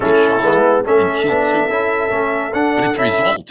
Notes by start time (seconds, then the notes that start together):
0.00 A3 C#4 E4 A4
0.41 G#3 B3
0.83 A3 C#4 A4 E5
1.28 B3 D4
1.68 C#4 E4
2.09 A3 C#4
2.53 D4 F#5
2.95 C#4 E4 E5